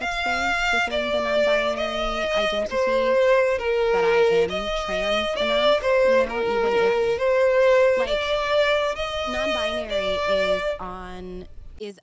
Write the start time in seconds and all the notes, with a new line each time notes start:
0.00 F5
0.90 D5
1.75 D#5
2.69 C5
3.58 A#4
4.49 D#5
5.35 D5
5.81 C5
6.28 A#4
7.18 C5
8.06 D5
8.95 D#5
9.89 D5